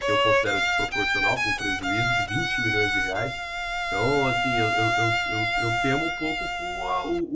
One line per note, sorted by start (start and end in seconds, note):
0.01 0.45 C#5
0.45 0.90 F5
0.91 1.36 G5
1.36 1.58 G#5
1.58 1.80 F#5
1.82 2.27 F5
2.27 3.14 F#5
3.14 7.20 F5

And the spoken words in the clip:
que eu considero desproporcional, com prejuízo de 20 milhões de reais. Então, assim, eu, eu, eu, eu temo um pouco com a, o,